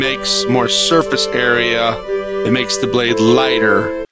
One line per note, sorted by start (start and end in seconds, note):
0.00 1.53 G3
0.00 1.01 G4
0.00 0.98 B4
0.00 3.05 D5
1.03 2.05 A4
1.03 2.02 C5
1.55 2.04 F#3
2.02 3.05 G3
2.02 3.04 G4
2.02 3.04 B4
3.04 4.05 A3
3.04 4.05 E4
3.04 4.05 A4
3.04 4.05 C5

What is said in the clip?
makes more surface area it makes the blade lighter